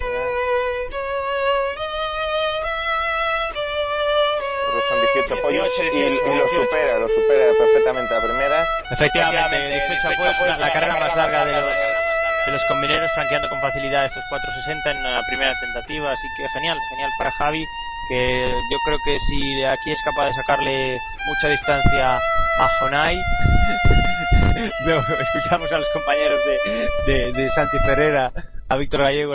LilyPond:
\new Staff \with { instrumentName = "violin" } { \time 4/4 \tempo 4 = 68 b'4 cis''4 dis''4 e''4 | d''4 cis''4 b'2 | a'4 e''4 fis''4 g''4 | e''1 |
fis''2 a''2 | ais''2 a''2 | g''8 f''8 e''4 f''2 | e''4 d''2 e''4 | }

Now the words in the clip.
allá. Son 18 apoyos 18, y, y lo 18. supera, lo supera perfectamente la primera. Efectivamente, 18 apoyos, la, la carrera más larga de los, de los combineros, franqueando con facilidad estos 4.60 en la primera tentativa. Así que genial, genial para Javi, que yo creo que si de aquí es capaz de sacarle mucha distancia a Jonai, escuchamos a los compañeros de, de, de Santi Ferrera, a Víctor Gallego,